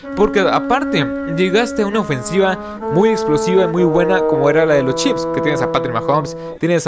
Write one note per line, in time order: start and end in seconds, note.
0.02 1.90 C#4
1.90 2.79 G#3
2.79 3.73 A3
3.75 4.67 D#3
4.67 6.54 E3